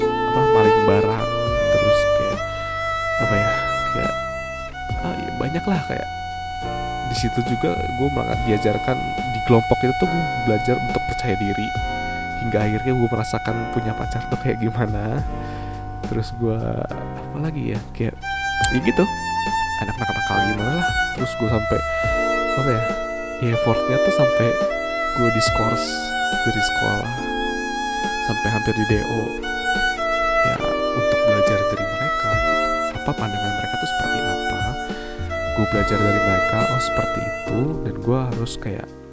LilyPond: \new Staff \with { instrumentName = "violin" } { \time 4/4 \tempo 4 = 51 a'4 d''4 e''2 | fis''1~ | fis''1~ | fis''2.~ fis''8 g''8 |
a''4 g''8 fis''8 e''2 | d''4 e''4 fis''4 gis''4~ | gis''4 fis''8 e''8 d''4 e''4 | fis''2 e''2 | }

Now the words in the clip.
apa maling barang terus kayak apa ya kayak ah, ya banyak lah kayak. Di situ juga gue malah diajarkan di kelompok itu tuh gue belajar untuk percaya diri. Hingga akhirnya gue merasakan punya pacar tuh kayak gimana. Terus gue apa lagi ya kayak ya gitu. Anak-anak nakal gimana lah. Terus gue sampai apa ya ya effortnya tuh sampai gue diskors dari sekolah sampai hampir di do ya untuk belajar dari mereka gitu. Apa pandangan mereka tuh seperti apa? Gue belajar dari mereka oh seperti itu dan gue harus kayak